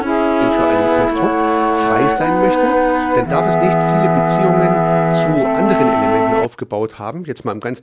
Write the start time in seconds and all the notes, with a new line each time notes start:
0.00 C#4 E4 G#4 E5
0.55 B3
1.09 A3 C#5 F#5
2.17 B3 D#4 B4
3.24 E3 B3 G#4 E5
5.37 A3 C4 A4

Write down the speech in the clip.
in so einem Konstrukt frei sein möchte, dann darf es nicht viele Beziehungen zu anderen Elementen aufgebaut haben, jetzt mal im ganz